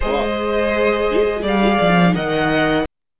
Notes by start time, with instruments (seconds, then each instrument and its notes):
0.00 cello G#3, viola G#4, violin C5 D#5
1.42 cello G3, violin D5 F5
1.80 cello F3
2.14 cello D#3, viola A#4, violin D#5 F#5